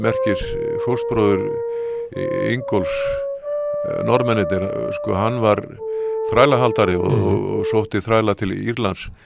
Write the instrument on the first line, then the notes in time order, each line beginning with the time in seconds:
horn
0.00 C5
0.40 A#4
2.13 C5
2.57 C#5
3.41 D5
5.77 A4
7.24 G#4
7.48 A4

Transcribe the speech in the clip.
merkis fórspróður Ingolfs uh, normennir, sko hann var þrælahaldari og, Mm. og, og sótti þræla til Írlands